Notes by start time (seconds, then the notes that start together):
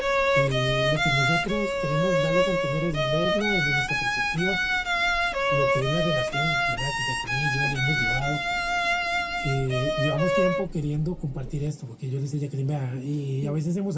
0.00 C#5
0.51 D#5
0.96 F5
1.48 C#5
2.94 D#5
3.40 F#5
3.88 G#5
4.37 F#5
4.85 F5
5.33 C#5
5.82 D#5
6.32 F5
6.77 A#5
7.27 G#5
7.75 F#5
8.21 F5
9.69 D#5
10.17 C#5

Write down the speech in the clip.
Eh, lo que nosotros queremos darles a entender es verlo desde nuestra perspectiva, lo que es la relación, ¿verdad? Que Jacqueline y yo le hemos llevado eh, llevamos tiempo queriendo compartir esto, porque yo les decía que y a veces hemos